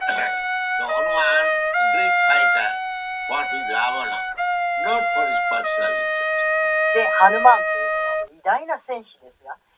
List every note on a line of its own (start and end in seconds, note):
0.00 0.87 F#5
0.88 1.73 D#5
1.73 2.60 F5
2.60 4.34 F#5
4.37 5.63 F5
5.63 8.24 D#5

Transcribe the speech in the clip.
so Hanuman, a great fighter, fought with Ravana, not for his personal interest. でハヌマーンというのはもう偉大な戦士ですが、